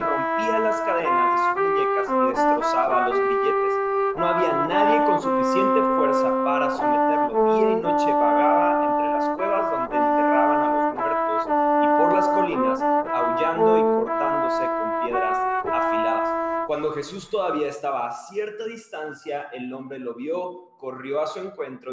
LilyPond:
\new Staff \with { instrumentName = "trombone" } { \time 4/4 \tempo 4 = 115 e'2 f'4 g'4 | c'8 d'8 e'8 fis'8 g'2 | e'4 d'4 c'2~ | c'4 d'4 a4 d'4~ |
d'2 e'4 d'4~ | d'4 e'4 d'2 | c'8 d'8 e'4 a4 e'4~ | e'4 fis'4 e'2 | }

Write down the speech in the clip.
rompía las cadenas de sus muñecas y destrozaba los grilletes. No había nadie con suficiente fuerza para someterlo. Día y noche vagaba entre las cuevas donde enterraban a los muertos y por las colinas, aullando y cortándose con piedras afiladas. Cuando Jesús todavía estaba a cierta distancia, el hombre lo vio, corrió a su encuentro